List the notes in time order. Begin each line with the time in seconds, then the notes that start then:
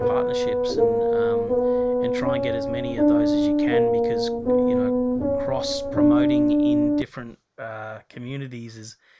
0.00 B3
0.76 A#3
1.48 B3
2.22 C#4
2.97 D4
3.70 A#3
4.45 B3
5.20 C#4
5.95 D4